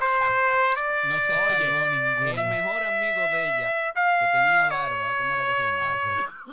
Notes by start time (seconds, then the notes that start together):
0.00 C5
0.75 D5
2.36 E5
3.95 F5
4.70 C#5